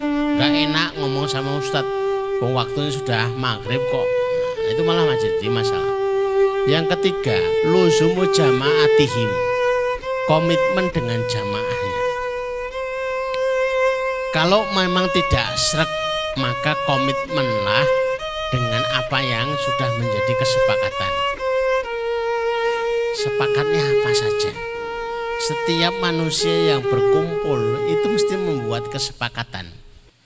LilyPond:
\new Staff \with { instrumentName = "violin" } { \time 4/4 \tempo 4 = 66 d'4 g'2. | b'4 a'4 g'2 | a'4 g'8 a'8 b'4 c''4 | b'2 c''2 |
cis''4 dis''4 cis''4 c''4 | dis''4 cis''4 c''4 cis''8 c''8 | ais'4. gis'4. ais'4~ | ais'4 gis'8 g'8 gis'2 | }